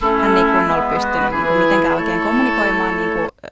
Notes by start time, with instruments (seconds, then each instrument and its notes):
0.00 bassoon A3, clarinet C#4, oboe E4, flute A4
0.64 bassoon G#3, clarinet B3, flute B4
1.01 oboe F#4
1.30 bassoon E3, clarinet E4, oboe G#4
1.97 bassoon A3, oboe A4, flute C#5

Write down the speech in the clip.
hän ei kunnolla pystynyt niinku, mitenkään oikein kommunikoimaan niinku,